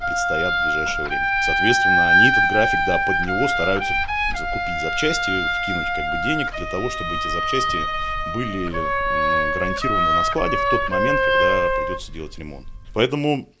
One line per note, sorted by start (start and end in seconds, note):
0.00 1.09 F5
1.09 3.27 G5
3.27 3.79 F5
3.79 4.07 G5
4.08 4.33 G#5
4.33 6.52 F5
6.52 8.70 D#5
8.72 9.80 C#5
9.80 10.35 D#5
10.36 10.90 C#5
10.90 11.99 C5